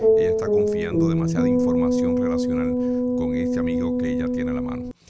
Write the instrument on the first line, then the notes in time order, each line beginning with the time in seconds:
tuba
0.00 A3
0.44 G#3
0.92 E3
1.35 B3